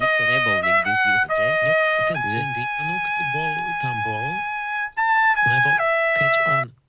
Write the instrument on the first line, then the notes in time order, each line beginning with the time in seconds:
trumpet
0.00 D#5
0.62 E5
0.85 F#5
1.28 D#5
2.14 G#5
4.96 A5
5.36 G#5
5.79 E5